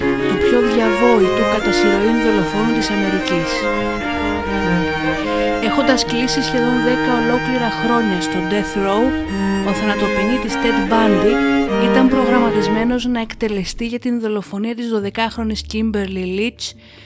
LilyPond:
<<
  \new Staff \with { instrumentName = "violin" } { \time 4/4 \tempo 4 = 149 gis'2 cis''4 dis''4 | f''4 g''2.~ | g''4 f''2 g''4~ | g''4 f''2 g''4~ |
g''1~ | g''2. ais''4 | gis''2 g''4 dis''4 | f''4 dis''4 c''4 ais'4 | }
  \new Staff \with { instrumentName = "violin" } { \time 4/4 f'8 fis'8 gis'4 ais'4 c''4 | ais'1 | c''2 ais'2~ | ais'8 c''16 d''16 c''4 ais'2~ |
ais'1~ | ais'1 | c''2 ais'4 gis'4~ | gis'4 ais'4 gis'2 | }
  \new Staff \with { instrumentName = "viola" } { \time 4/4 cis'8 dis'8 f'8 dis'8 f'8 fis'4 gis'8 | f'4 dis'2.~ | dis'2 d'4 dis'4~ | dis'2 d'4 dis'4~ |
dis'1~ | dis'1~ | dis'2 cis'4 dis'4 | cis'4 ais4 c'8 cis'8 dis'4 | }
  \new Staff \with { instrumentName = "cello" } { \time 4/4 cis4 cis'8 c'8 ais4 gis4 | d'4 dis'4 dis4 dis'8 d'8 | c'8 ais8 gis4 ais8 gis8 g8 f8 | dis4 gis4 ais4 dis4~ |
dis1~ | dis2 dis'4 g4 | gis2 ais4 c'4 | cis'4 g4 gis4 dis4 | }
>>